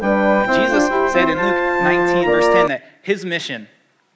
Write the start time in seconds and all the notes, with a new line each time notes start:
0.00 G3 D4 B4 G5
0.46 C4 E4 C5
0.67 D4 F4
0.89 E4 G4
1.12 C4 E4
1.33 F4 A5
1.80 F3
2.21 A#3 D5 A#5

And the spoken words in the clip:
Right? Jesus said in Luke 19, verse 10, that his mission,